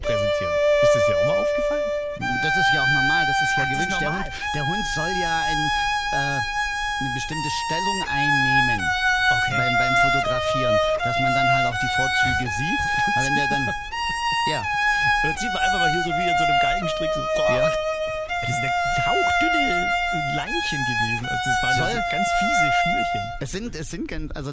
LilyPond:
\new Staff \with { instrumentName = "violin" } { \time 4/4 \tempo 4 = 82 d''2. g''4~ | g''2 gis''2~ | gis''2 ais''4 gis''4 | fis''4 f''4 dis''4 f''4 |
fis''4 gis''2 ais''4 | gis''4 fis''4 f''4 dis''4~ | dis''4 f''2. | gis''4 fis''4 f''2 | }